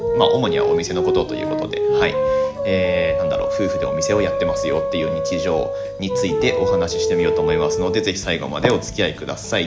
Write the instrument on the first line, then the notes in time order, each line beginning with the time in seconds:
horn
0.00 A#4
0.42 G#4
0.86 F#4
1.25 D#4
1.69 G#4
2.10 C5
2.55 C#5
6.07 B4
6.28 A4
6.48 B4
6.89 A4